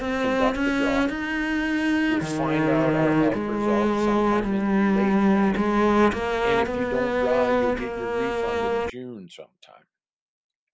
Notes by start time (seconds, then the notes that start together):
0.00 C4
0.55 C#4
1.09 D#4
2.20 D#3
3.34 G#3
4.43 G3
5.56 G#3
6.13 A#3
6.66 B3
7.78 A#3